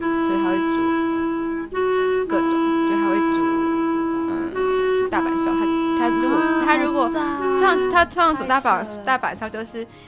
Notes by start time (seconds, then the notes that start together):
0.00 E4
1.71 F#4
2.26 E4
4.52 F#4
5.10 E4
7.37 F#4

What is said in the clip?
就是他会煮各种，就他会煮嗯大阪烧，他他如果、啊他如果这样，他通常煮大阪大阪烧就是